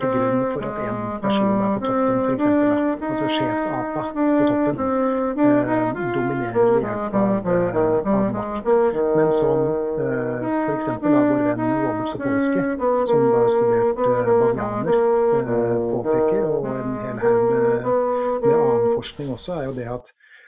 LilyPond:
\new Staff \with { instrumentName = "bassoon" } { \time 4/4 \tempo 4 = 101 c'4 gis4 g4 c'4 | d'4 dis'2 d'4 | c'4 d'8 dis'8 f'4 ais8 gis8 | g8 f8 dis8 g8 gis8 ais8 dis4~ |
dis4. dis'4 d'4 dis'8~ | dis'8 cis'4 b8 ais4. b8 | ais8 gis8 ais4 ais,4 dis4 | gis4 ais4 b4 ais4 | }